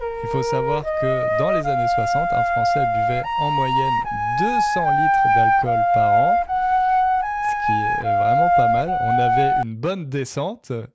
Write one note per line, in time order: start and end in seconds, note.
0.00 0.80 A#4
0.83 1.63 D#5
1.63 3.23 F5
3.23 4.03 A#5
4.04 4.84 G#5
4.84 5.64 G5
5.65 6.45 F5
6.46 7.22 F#5
7.22 8.02 G#5
8.03 8.83 F5
8.85 9.63 F#5